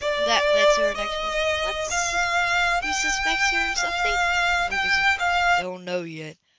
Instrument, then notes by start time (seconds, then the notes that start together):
violin
0.01 D5
0.94 D#5
1.90 F5
2.81 G5
3.75 F5
4.70 G5
5.19 F5